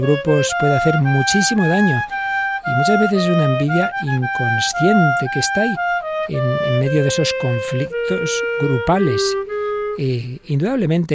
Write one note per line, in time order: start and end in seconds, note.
0.00 0.25 C#5
0.25 0.49 C5
0.49 1.01 F5
1.03 1.56 G5
1.56 2.08 G#5
2.09 2.61 G5
2.62 3.12 F5
3.12 3.65 D#5
3.67 3.90 F5
3.90 4.04 G5
4.06 4.19 G#5
4.21 4.72 G5
4.72 5.24 F5
5.24 5.75 G5
5.75 6.01 F5
6.01 6.27 D#5
6.32 6.83 D5
6.83 7.88 C5
7.90 8.93 A#4
8.93 9.45 G4
9.46 9.98 G#4